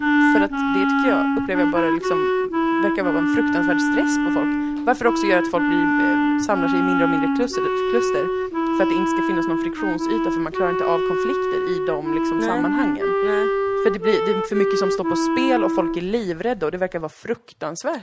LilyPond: \new Staff \with { instrumentName = "clarinet" } { \time 4/4 \tempo 4 = 120 d'4 cis'2 d'8 e'8 | fis'4 e'4 d'2~ | d'2 e'4 d'4~ | d'4 cis'2 fis'4~ |
fis'4 e'2~ e'8 dis'8 | e'4 fis'2. | e'4 d'4 g'2 | a'4 g'4 e'2 | }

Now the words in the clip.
För att det tycker jag, upplever jag bara liksom verkar vara en fruktansvärd stress på folk. Varför också gör att folk blir, eh, samlar sig i mindre och mindre kluster, kluster. För att det inte ska finnas någon friktionsyta för man klarar inte av konflikter i de liksom, Nej. sammanhangen. Nej. För det, blir, det är för mycket som står på spel och folk är livrädda och det verkar vara fruktansvärt.